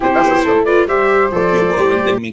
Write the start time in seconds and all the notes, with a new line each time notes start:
0.00 C4 E4 G4 C5
0.24 B3
0.43 A3 A4
0.64 F4 B4 D5
0.86 G3 G4 C5 E5
1.30 F3 A4 D5
1.78 G3 G4